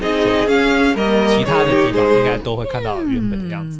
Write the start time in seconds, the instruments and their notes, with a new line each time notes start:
0.00 cello C4, viola D#4, violin G#4 D#5
0.47 viola C#4, cello C#4, violin F5
0.94 cello G3, viola A#3, violin A#4 D#5
1.44 cello D#3, viola D#4, violin G#4 C#5
1.70 violin G4
1.91 cello G#3, violin G#4 C5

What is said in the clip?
修掉，其他的地方应该都会看到原本的样子。